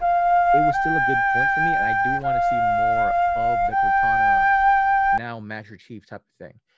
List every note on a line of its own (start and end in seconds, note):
0.00 0.72 F5
0.72 2.20 G5
2.23 3.70 F5
3.70 5.18 G5